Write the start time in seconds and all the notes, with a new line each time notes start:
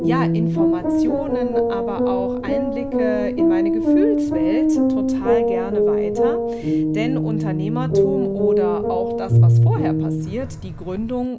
0.00 E3
0.55 E4
0.83 D#4
1.08 C#4
1.29 B3
1.52 A#3
1.97 B3
2.46 C#4
2.91 B3
3.37 E4
3.84 D4
4.30 D#4
4.75 C4
5.25 A#3
5.70 G#3
6.16 A#3
6.62 D#3
7.92 G3
8.37 G#3
8.82 A#3
9.29 A#2
9.75 D#3